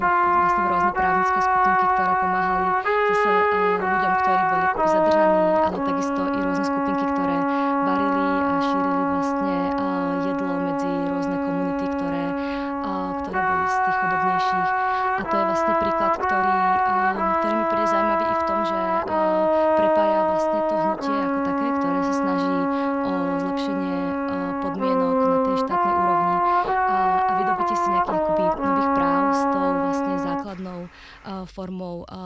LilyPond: \new Staff \with { instrumentName = "trombone" } { \time 4/4 \tempo 4 = 63 f'4 fis'2 gis'4 | fis'4 dis'4 cis'2~ | cis'1~ | cis'2 fis'2 |
e'4 fis'4 e'2 | dis'2 cis'2~ | cis'2 c'4 f'4 | fis'4 f'8 dis'8 cis'2 | }